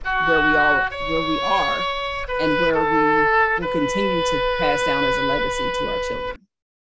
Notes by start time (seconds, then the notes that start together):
0.04 F#4
0.90 C#5
2.27 B4
2.74 A4
3.61 B4